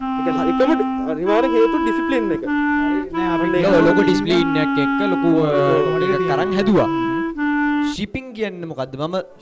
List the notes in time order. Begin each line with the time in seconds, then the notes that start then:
0.00 C4
1.23 E4
2.43 D4
3.11 E4
3.65 D4
4.29 C#4
5.49 F#4
6.75 E4
7.34 D4